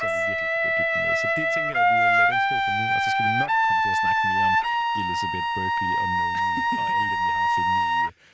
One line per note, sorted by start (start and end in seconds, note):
0.00 1.73 E5
1.74 2.31 F5
2.31 3.46 G5
3.47 4.63 A5
4.63 8.09 A#5